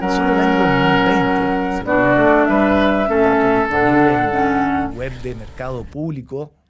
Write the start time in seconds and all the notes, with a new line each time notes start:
0.00 F#3 C#4 A#4 F#5
1.84 B3 D4 F#4 D5
2.15 A3
2.45 G3 B4 E5
3.06 A3 C#4 A4
3.67 D3 D4 F#5
4.31 C#4